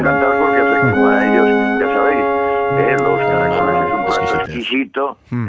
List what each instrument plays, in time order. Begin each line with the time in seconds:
0.00 tuba C#4, trombone C#4, horn G#4, trumpet F5
0.93 trombone G#3, tuba C4, trumpet F#5
1.80 trombone C#4, tuba C#4, trumpet F5
2.69 tuba C#3
3.16 trombone D#4
3.58 tuba C#4, trombone F4
4.02 trombone F#4, horn A#4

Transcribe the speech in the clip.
encantados porque para ellos, ya sabéis, ¿eh? los caracoles es un plato exquisito, Mm.